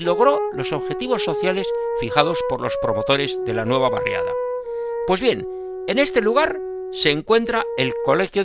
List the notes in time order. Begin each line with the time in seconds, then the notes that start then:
0.03 G#4
0.52 F#4
1.03 G#4
1.57 A#4
2.06 B4
2.59 C#5
3.13 F#4
3.63 B4
4.64 A#4
5.17 F#4
7.26 A#4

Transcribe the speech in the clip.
logró los objetivos sociales fijados por los promotores de la nueva barriada. Pues bien, en este lugar se encuentra el Colegio